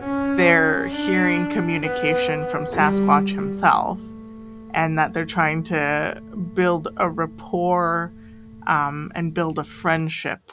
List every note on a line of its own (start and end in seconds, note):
0.00 0.91 C#4
0.91 1.82 D4
1.82 2.73 B3
2.74 3.65 G3
3.65 10.00 A3